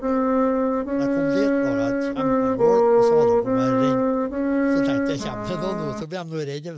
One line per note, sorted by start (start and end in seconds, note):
0.00 0.85 C4
0.85 2.15 C#4
2.15 2.57 C4
2.57 3.43 A#3
3.43 4.30 C4
4.30 5.17 C#4
5.19 6.03 G#3